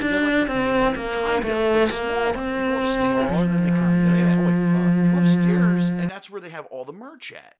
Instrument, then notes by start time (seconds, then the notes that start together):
cello
0.00 D4
0.47 C4
0.95 A#3
1.42 A3
1.90 A#3
2.34 C4
3.29 F3